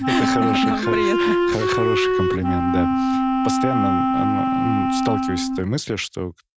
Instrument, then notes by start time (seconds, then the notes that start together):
clarinet
0.00 C4
0.82 F4
1.57 F#4
2.40 C4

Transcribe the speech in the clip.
Это хороший, хороший комплимент, да. Постоянно ну, сталкиваюсь с той мыслью, что